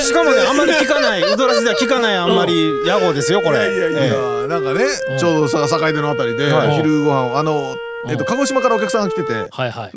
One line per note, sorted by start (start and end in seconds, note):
0.02 0.45 A#4
0.45 1.36 C5
1.37 2.24 A#4
2.24 2.45 G4
2.45 2.90 G#4
2.92 3.15 A4
3.17 4.06 A#4
4.06 4.49 G#4
4.49 4.94 G4
4.95 5.40 C5
5.40 8.11 A#4
8.15 9.02 C5
9.02 9.47 A4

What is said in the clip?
しかもねあんまり聞かない。ウドラジでは聞かないあんまり屋号ですよこれ。いやいやいや、なんかね、ちょうどさ境出のあたりで、はい。昼ご飯をあの、えっと、鹿児島からお客さんが来てて、はいはい。